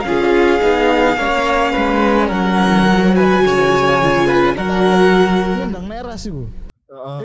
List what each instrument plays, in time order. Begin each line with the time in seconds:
0.00 cello C#4, violin F5
0.06 viola F4, violin G#4
0.60 cello B3, viola D#4
1.16 cello A#3, viola C#4, violin C#5
1.71 cello G#3, violin B4
2.27 cello F#3, violin A#4 F#5
2.87 viola F#4
3.15 violin B4 G#5
3.45 cello C#3, violin C#5
4.02 viola F4
4.26 violin B4
4.56 cello F#3, viola F#4, violin A#4 F#5